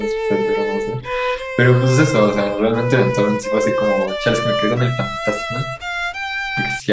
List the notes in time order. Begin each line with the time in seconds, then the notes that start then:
0.00 A4
1.04 B4
1.36 C5
2.73 B4
3.42 C5
4.07 D5
4.76 E5
5.80 F5
6.13 G5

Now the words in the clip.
más presente, no sé. Pero pues eso, o sea, realmente eventualmente sí fue así como, chales, que me quedé con el fantasma, de que sí